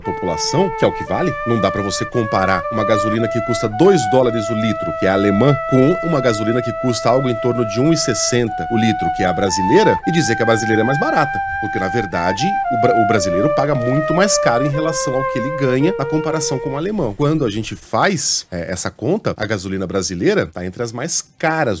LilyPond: \new Staff \with { instrumentName = "flute" } { \time 4/4 \tempo 4 = 114 a'2 d''2 | cis''4 d''4 e''4 fis''4 | e''1~ | e''1 |
fis''2 a''4 g''4~ | g''2. a''8 g''8 | f''4 d''4 dis''4 d''4 | c''2 ais'2 | }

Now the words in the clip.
população, que é o que vale, não dá para você comparar uma gasolina que custa 2 dólares o litro, que é a alemã, com uma gasolina que custa algo em torno de 1,60 o litro, que é a brasileira, e dizer que a brasileira é mais barata. Porque, na verdade, o, bra o brasileiro paga muito mais caro em relação ao que ele ganha na comparação com o alemão. Quando a gente faz é, essa conta, a gasolina brasileira está entre as mais caras